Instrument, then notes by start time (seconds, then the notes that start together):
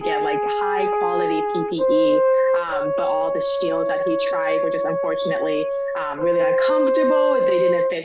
horn
0.00 G#4
1.77 C5
2.69 C#5
6.18 C5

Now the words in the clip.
get like high quality PPE. Um, but all the shields that he tried were just unfortunately um, really uncomfortable. They didn't fit